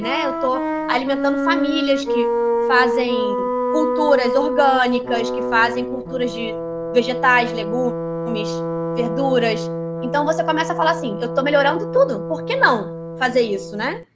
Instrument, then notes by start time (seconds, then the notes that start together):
bassoon
0.00 E4
0.51 D#4
1.04 C#4
2.05 A#3
3.05 B3
5.03 B2
6.04 E3